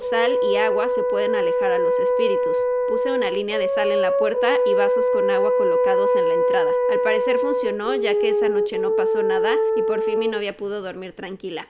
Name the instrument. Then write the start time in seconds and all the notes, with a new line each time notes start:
horn
0.00 B4
3.50 C#5
4.32 B4
7.83 G#4
8.72 A4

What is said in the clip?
sal y agua se pueden alejar a los espíritus. Puse una línea de sal en la puerta y vasos con agua colocados en la entrada. Al parecer funcionó ya que esa noche no pasó nada y por fin mi novia pudo dormir tranquila.